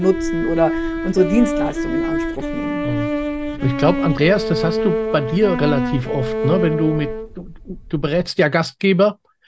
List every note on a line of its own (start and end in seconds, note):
0.00 1.15 E4
1.15 1.74 D4
1.74 2.35 E4
2.40 3.58 D4
3.58 4.19 C#4
4.19 5.40 A3
5.40 6.01 B3
6.04 7.25 A3